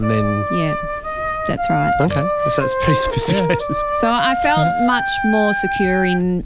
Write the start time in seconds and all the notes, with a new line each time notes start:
0.01 D5
1.02 D#5
1.56 F5
2.09 D5
2.60 C5
3.10 A#4
3.59 D5
4.14 F5
4.90 G5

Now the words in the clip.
and then Yeah. That's right. okay, so it's pretty sophisticated. So I felt much more secure in